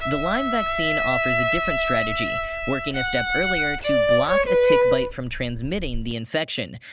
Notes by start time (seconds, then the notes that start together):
0.00 E5
2.93 F#5
3.84 D5
4.27 C#5
4.46 B4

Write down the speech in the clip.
The Lyme vaccine offers a different strategy, working a step earlier to block a tick bite from transmitting the infection,